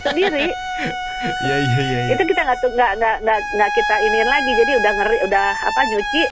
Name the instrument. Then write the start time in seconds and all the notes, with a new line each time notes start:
violin
0.00 F#5
3.32 G#5
5.31 A5
5.98 G#5